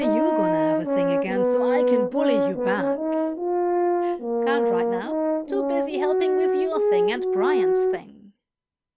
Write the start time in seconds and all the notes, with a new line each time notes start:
0.00 D#4
0.84 C#4
1.27 B3
2.11 C#4
2.55 B3
2.76 C#4
2.95 D#4
3.36 F4
4.19 A#3
5.03 D#4
5.47 C#4
5.89 F#4
6.70 G#4
7.13 F#4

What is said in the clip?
you gonna have a thing again so I can bully you back? Can't right now. Too busy helping with your thing and Brian's thing.